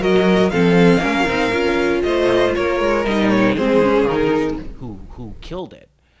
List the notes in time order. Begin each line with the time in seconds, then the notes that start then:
0.00 F#3 F#4 A#4 D#5
0.49 F3 C4 A4 F5
0.99 A#3 C#4 A#4
1.28 C4 D#4
1.51 C#4 F4
2.02 A3 C5 D#5
2.54 A#3 A#4 C#5
2.80 G#3
3.05 G3 D#4 D#5
3.29 C#5
3.55 G#3 C4 G#4 C5
3.82 C#4
4.06 D#3 D#4 A#4